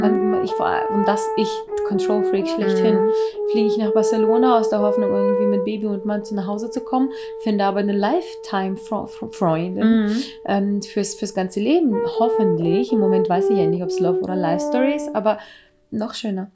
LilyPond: \new Staff \with { instrumentName = "horn" } { \time 4/4 \tempo 4 = 126 fis'4 a'2~ a'8 gis'8 | fis'4 e'8 a'4. gis'4 | a'2 b'2 | a'1~ |
a'1~ | a'1~ | a'4 ais'8 a'4 g'8 a'4 | g'4 fis'4 d'2 | }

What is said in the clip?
Man, man, ich, und das, ich, Control Freak schlechthin, Mhm. fliege ich nach Barcelona aus der Hoffnung, irgendwie mit Baby und Mann zu nach Hause zu kommen, finde aber eine Lifetime-Freundin Mhm. ähm, fürs, fürs ganze Leben. Hoffentlich. Im Moment weiß ich ja nicht, ob es Love oder Life Story ist, aber noch schöner.